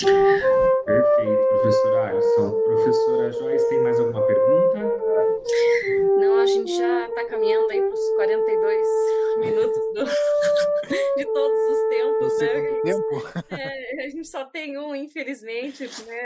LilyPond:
\new Staff \with { instrumentName = "horn" } { \time 4/4 \tempo 4 = 144 g'4 c''4 d''4 c''4~ | c''4 ais'4 a'2 | ais'2 c''4. ais'8 | a'4 ais'4 g'2 |
f'4 ais'8 a'4 g'8 a'4~ | a'1 | d''2 cis''4 a'4~ | a'1 | }